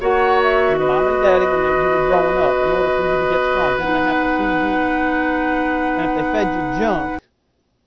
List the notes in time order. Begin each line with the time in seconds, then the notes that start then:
0.00 A#3 F#4 C#5 F#5
0.42 E5
0.77 B3 B4 D#5
3.77 D#4 F#5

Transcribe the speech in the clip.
your mom and daddy, when they, you were growing up, in order for you to get strong, didn't they have to feed you? And if they fed you junk,